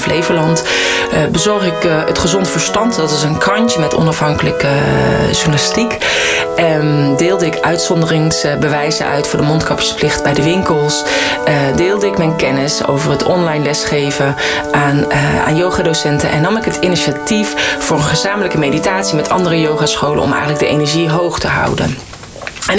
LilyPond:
<<
  \new Staff \with { instrumentName = "clarinet" } { \time 4/4 \tempo 4 = 90 b'4 cis''4 dis''4 e''4~ | e''4 dis''4 b'4 cis''4 | dis''4 e''2.~ | e''2. fis''4~ |
fis''2 e''2~ | e''4 fis''2.~ | fis''1 | e''2 d''2 | }
  \new Staff \with { instrumentName = "horn" } { \time 4/4 fis'2 b'2 | ais'4 b'2 a'4~ | a'4 gis'2.~ | gis'4 a'2.~ |
a'4 b'2 a'4~ | a'1~ | a'2. b'4~ | b'4 a'2. | }
  \new Staff \with { instrumentName = "trombone" } { \time 4/4 dis'4 cis'4 gis'2 | fis'2~ fis'16 e'4.~ e'16 | fis'4 b2.~ | b4 cis'8 d'8 e'8 cis'8 d'4~ |
d'2. cis'4~ | cis'4 d'2.~ | d'1~ | d'4 cis'4 fis'2 | }
  \new Staff \with { instrumentName = "bassoon" } { \time 4/4 b4 ais4 gis4 cis'4 | fis4 b4 gis4 a4 | fis4 e2.~ | e4 a8 b8 cis'8 a8 d'4~ |
d'8 cis'8 b8 a8 g4 a4~ | a4 d2.~ | d4 d'4. cis'8 b8 a8 | g4 a4 d2 | }
>>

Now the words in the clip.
Flevoland bezorg ik het Gezond Verstand. Dat is een krantje met onafhankelijke journalistiek. Um, deelde ik uitzonderingsbewijzen uit voor de mondkapjesplicht bij de winkels. deelde ik mijn kennis over het online lesgeven aan, aan yogadocenten. En nam ik het initiatief voor een gezamenlijke meditatie met andere yogascholen om eigenlijk de energie hoog te houden. En